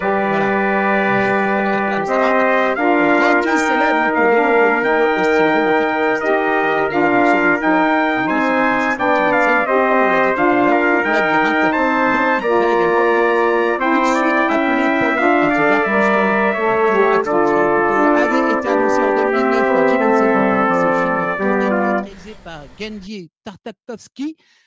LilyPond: <<
  \new Staff \with { instrumentName = "trumpet" } { \time 4/4 \tempo 4 = 87 d''2. dis''4 | f''4 g''4 f''4 g''4~ | g''4 dis''4 f''4 g''4 | gis''4 g''8 f''8 dis''4 f''4 |
g''4 a''4 ais''2 | g''2 f''4 e''4~ | e''4 d''2. | e''2 d''2 | }
  \new Staff \with { instrumentName = "trumpet" } { \time 4/4 b'2. c''4 | ais'1~ | ais'1 | c''4 d''4 c''4. ais'8~ |
ais'4 c''4 d''2 | c''8 d''8 e''4. d''4. | cis''4 a'2 g'4~ | g'4 a'2 g'8 f'8 | }
  \new Staff \with { instrumentName = "saxophone" } { \time 4/4 g'1 | f'4 dis'4~ dis'16 d'8. dis'4~ | dis'4 g'4 f'4 dis'4~ | dis'4 d'4 g'4 f'4 |
dis'2 f'2 | e'2 f'8 a'8 ais'4 | a'8 g'8 f'4. e'8 d'4 | c'2. b4 | }
  \new Staff \with { instrumentName = "bassoon" } { \time 4/4 g2. c'4 | d'4 dis'4 ais4 dis4~ | dis4 dis'4 d'4 dis'4 | c'4 b4 c'4 d'4 |
dis'4 c'4 ais2 | c'4 cis'4 d'4 g4 | a4 d4 d'8 c'8 b4 | c'8 b8 a8 g8 f4 g4 | }
>>